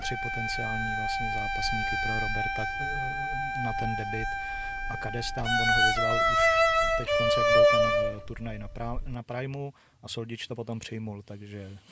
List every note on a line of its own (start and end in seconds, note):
0.00 5.41 G5
5.45 5.96 F#5
5.96 7.04 E5
7.07 8.15 D5